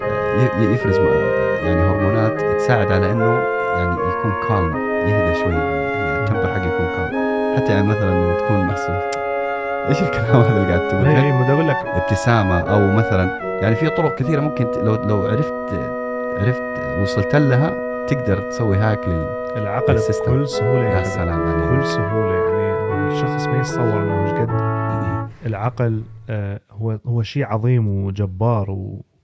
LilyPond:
<<
  \new Staff \with { instrumentName = "trumpet" } { \time 4/4 \tempo 4 = 76 dis''1 | f''4 cis''4 dis''4 f''4 | fis''4 gis''2 f''4~ | f''4 fis''4 a''4 gis''4 |
fis''4 e''4 dis''2~ | dis''1~ | dis''2 e''4 d''4 | cis''8 b'2~ b'8 a'4 | }
  \new Staff \with { instrumentName = "horn" } { \time 4/4 c''4 ais'8 c''8 cis''4 c''4~ | c''4 ais'4 gis'2 | ais'4 gis'4 c''4 cis''4~ | cis''1~ |
cis''4 ais'4 b'2~ | b'1~ | b'2. gis'4 | a'2 gis'4 e'4 | }
  \new Staff \with { instrumentName = "trombone" } { \time 4/4 gis'4 ais'4 gis'8 g'8 gis'4 | f'2 dis'4 cis'4~ | cis'4 dis'4 gis'2~ | gis'4 cis'4 fis'4 e'4 |
cis'4 fis'2.~ | fis'1~ | fis'2 b4 e'4~ | e'4 fis'4 e'8 d'8 cis'4 | }
  \new Staff \with { instrumentName = "tuba" } { \time 4/4 gis4 g4 dis4 gis4 | a4 ais4 c'4 cis'4 | ais4 c'4 gis4 cis'4~ | cis'8 b8 a8 gis8 fis4 cis'4 |
ais4 fis4 b2~ | b1~ | b4 a4 gis8 fis8 e4 | a4 d4 e4 a,4 | }
>>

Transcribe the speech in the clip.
يفرز م- آه، يعني هرمونات تساعد على إنه يعني يكون كالم يهدى شوي يعني يعني التمبر حقه يكون كالم حتى يعني مثلا لما تكون محصل إيش الكلام هذا اللي قاعد تقول؟ اي؟ اي أقول لك. ابتسامة أو مثلا يعني في طرق كثيرة ممكن لو لو عرفت عرفت وصلت لها تقدر تسوي hack لل العقل ال system. بكل سهولة يا سلام عليك. بكل سهولة يعني إنه الشخص ما يتصور إنه إيش قد. العقل آه، هو هو شيء عظيم وجبار و-